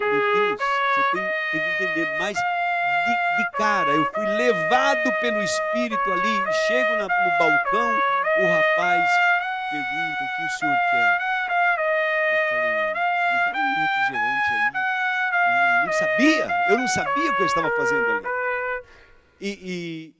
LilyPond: \new Staff \with { instrumentName = "trumpet" } { \time 4/4 \tempo 4 = 102 gis'4 cis''4 dis''2 | f''2 cis''4 dis''4~ | dis''2 cis''4 dis''4 | f''4 cis''4 dis''4 f''4 |
fis''2 f''4 fis''8 f''8 | dis''2 f''4 g''4 | gis''4 fis''4 f''4 dis''4 | f''8 fis''8 cis''4 ais'4 b'4 | }